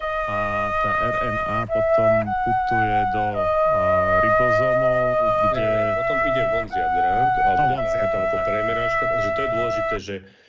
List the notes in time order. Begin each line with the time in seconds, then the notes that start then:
0.00 D#5
1.68 E5
2.24 F#5
3.33 D#5
5.54 E5
6.70 F#5
7.76 E5